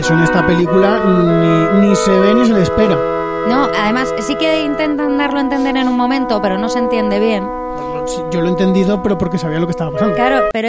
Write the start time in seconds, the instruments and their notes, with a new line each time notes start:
0.00 bassoon B2, clarinet D#4, oboe F#4, flute B4
0.61 bassoon B3, clarinet F#4, oboe B4, flute D#5
0.93 bassoon A3
1.24 bassoon G#3, clarinet G#4, flute E5
1.85 bassoon B3, clarinet A4, flute D#5
2.16 clarinet F#4
2.47 bassoon E3, clarinet G#4, flute E5
4.94 bassoon B3, clarinet D#4, flute F#5
9.93 clarinet G#4, flute D#5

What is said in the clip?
eso en esta película ni, ni se ve ni se le espera. No, además sí que intentan darlo a entender en un momento, pero no se entiende bien. Sí, Yo lo he entendido, pero porque sabía lo que estaba pasando. Claro, pero